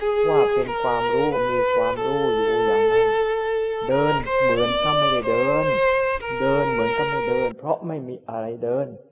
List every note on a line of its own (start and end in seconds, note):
0.00 0.65 G#4
0.67 1.32 A#4
1.32 1.95 B4
1.95 3.90 A4
3.90 4.22 A#4
4.26 4.56 C5
4.56 5.21 D5
5.22 6.20 C5
6.20 7.50 A#4